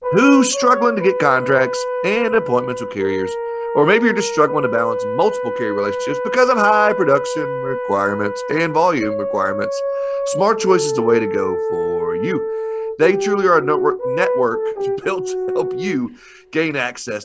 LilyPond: \new Staff \with { instrumentName = "horn" } { \time 4/4 \tempo 4 = 120 b'4 cis''4 b'2~ | b'2 ais'2~ | ais'4 b'2.~ | b'1~ |
b'2 cis''2~ | cis''4 a'2.~ | a'2 g'4 fis'4 | b'4 a'8 g'8 fis'2 | }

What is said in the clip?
who's struggling to get contracts and appointments with carriers, or maybe you're just struggling to balance multiple carrier relationships because of high production requirements and volume requirements, Smart Choice is the way to go for you. They truly are a network, network built to help you gain access